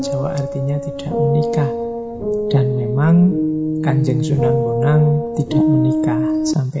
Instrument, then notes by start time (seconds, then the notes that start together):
tuba
0.00 C#4
1.10 A#3
2.21 G#3
3.27 D#3
4.37 A#3
5.50 D#4